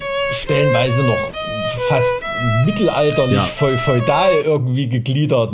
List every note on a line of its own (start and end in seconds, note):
0.00 0.42 C#5
0.46 0.86 C5
0.86 1.30 C#5
1.33 1.76 D#5
1.76 2.21 B4
2.21 2.65 E5
2.65 3.53 D#5
3.57 3.99 E5
3.99 4.43 C#5